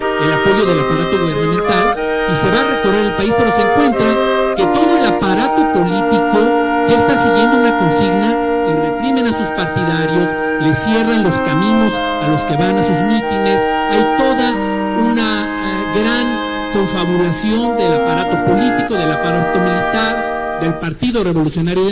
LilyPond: <<
  \new Staff \with { instrumentName = "flute" } { \time 4/4 \tempo 4 = 92 dis''2~ dis''8 f''8 g''4~ | g''4 f''4 dis''4 f''4 | g''4 f''2.~ | f''2~ f''16 g''4.~ g''16~ |
g''2~ g''16 f''4.~ f''16~ | f''16 g''2 ais''4 gis''8.~ | gis''2. f''4~ | f''4 dis''2. | }
  \new Staff \with { instrumentName = "oboe" } { \time 4/4 ais'4 c''4. d''8 dis''4~ | dis''4 d''4 c''4 ais'4~ | ais'1~ | ais'1~ |
ais'4~ ais'16 c''2 ais'8.~ | ais'2.~ ais'16 c''8.~ | c''2. ais'4~ | ais'8 gis'8 g'2. | }
  \new Staff \with { instrumentName = "clarinet" } { \time 4/4 g'2 gis'4 ais'4~ | ais'4. gis'8 g'4 f'4 | dis'4 d'2.~ | d'2~ d'16 dis'4.~ dis'16~ |
dis'2.~ dis'16 d'8.~ | d'16 dis'2.~ dis'8.~ | dis'2.~ dis'8 c'8 | d'4 ais2. | }
  \new Staff \with { instrumentName = "bassoon" } { \time 4/4 dis'4 c'4 gis4 dis'4~ | dis'4 ais4 c'4 d'4 | dis'4 ais2.~ | ais2~ ais16 dis'4 dis8.~ |
dis16 dis'4 c'4 gis4 ais8.~ | ais16 dis2 g4 gis8.~ | gis2. ais4 | ais,4 dis2. | }
>>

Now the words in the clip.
el apoyo del aparato gubernamental y se va a recorrer el país, pero se encuentra que todo el aparato político ya está siguiendo una consigna y reprimen a sus partidarios, le cierran los caminos a los que van a sus mítines, hay toda una eh, gran confabulación del aparato político, del aparato militar, del Partido Revolucionario de